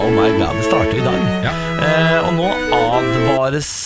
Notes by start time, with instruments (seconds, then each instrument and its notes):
0.00 cello A2, viola C#4, violin E4 A4
0.47 cello A3, viola E4, violin A4 C#5
0.95 cello F#3, viola F#4, violin D#5
1.46 cello E3, viola G#4, violin B4 E5
2.41 cello B3, viola D#4, violin F#5
2.65 violin A4
2.88 cello C4, violin G4 E5
2.94 viola E4
3.15 violin A4